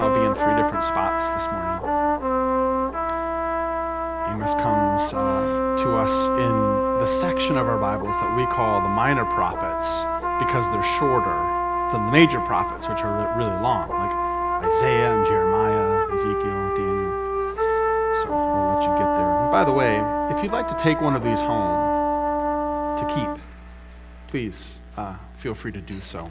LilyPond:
\new Staff \with { instrumentName = "trombone" } { \time 4/4 \tempo 4 = 82 c'8 d'8 e'4. d'8 c'4 | e'2 d'4 c'4~ | c'2. f'4~ | f'4 e'4 f'2~ |
f'4. e'4. f'4 | a'2 g'2 | a'4 d'2. | e'4 d'2. | }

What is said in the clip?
I'll be in three different spots this morning. Amos comes uh, to us in the section of our Bibles that we call the minor prophets because they're shorter than the major prophets, which are really long, like Isaiah and Jeremiah, Ezekiel, Daniel. So I'll let you get there. By the way, if you'd like to take one of these home to keep, please uh, feel free to do so.